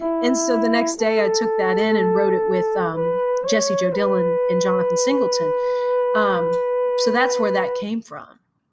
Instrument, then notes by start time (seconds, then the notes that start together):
horn
0.00 E4
0.98 A4
2.94 B4
3.43 C#5
3.92 B4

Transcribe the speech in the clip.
And so the next day I took that in and wrote it with um, Jessi Jo Dillon and Jonathan Singleton. Um, so that's where that came from.